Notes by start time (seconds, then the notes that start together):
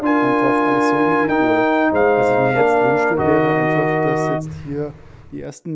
0.00 D4 F4 A#4 G#5
1.28 D#4 G5
1.91 G#3 C5 F5
2.54 A#3 D4 A#4
3.16 D#3 F#4 D#5